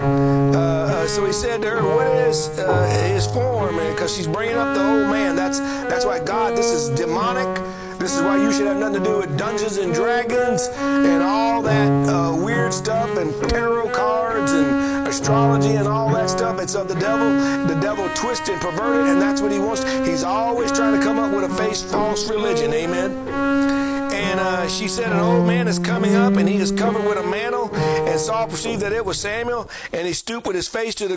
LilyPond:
\new Staff \with { instrumentName = "double bass" } { \time 4/4 \tempo 4 = 67 cis4 gis4 dis4 gis,4 | gis4 cis'4. b8 ais4 | fis4 cis'4 fis8 gis8 ais8 b8 | cis'4 cis4 fis8 gis8 ais8 b8 |
cis'4 cis4 fis4 cis'4 | dis'4 cis'4 c'4 cis'4 | fis8 gis8 ais8 c'8 cis'4 fis4 | f4 g4 gis4 dis4 | }